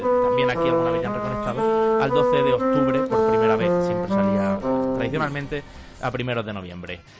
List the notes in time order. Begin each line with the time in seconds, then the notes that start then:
0.00 B3
0.54 E3
1.03 G#3
1.55 A3
2.08 B3
2.57 C4
3.09 A3
3.59 F3
4.08 G3
4.61 C3